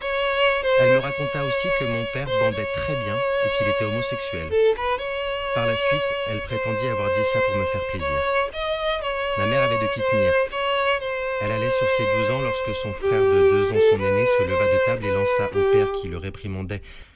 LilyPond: \new Staff \with { instrumentName = "violin" } { \time 4/4 \tempo 4 = 120 cis''4~ cis''16 c''8. cis''2~ | cis''8 c''8 cis''2.~ | cis''4 a'8 b'8 cis''2~ | cis''4 c''2. |
cis''4 dis''4 cis''2 | c''4 cis''4 c''2~ | c''2 g'4. a'8 | b'4 c''4 b'4 g'4 | }